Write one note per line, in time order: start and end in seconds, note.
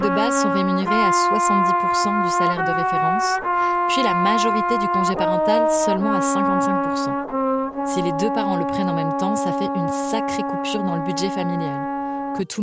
0.00 0.85 C#4
0.85 2.56 F4
2.56 3.42 F#4
3.43 5.14 F4
5.17 5.99 D#4
5.99 7.27 C#4
7.30 7.72 C4
7.72 12.43 C#4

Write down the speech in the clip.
de base sont rémunérés à 70% du salaire de référence, puis la majorité du congé parental seulement à 55%. Si les deux parents le prennent en même temps, ça fait une sacrée coupure dans le budget familial, que tout